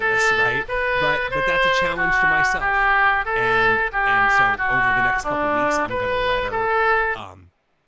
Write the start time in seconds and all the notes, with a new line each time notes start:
0.00 A4
0.68 B4
1.30 C5
1.96 F#4
2.60 G4
3.25 A4
3.92 G4
4.57 F#4
5.23 D4
5.89 B4
6.51 A4